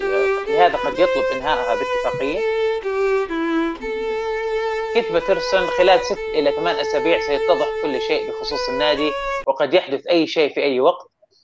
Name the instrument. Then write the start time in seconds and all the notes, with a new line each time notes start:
violin
0.00 G4
0.46 A4
0.72 B4
0.94 C5
1.40 B4
2.34 A4
2.83 G4
3.29 E4
3.81 A4
5.18 B4
6.15 A4
8.51 B4
8.96 C#5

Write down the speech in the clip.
لهذا قد يطلب انهائها باتفاقية. كيث باترسون خلال ست إلى ثمان أسابيع سيتضح كل شيء بخصوص النادي وقد يحدث أي شيء في أي وقت.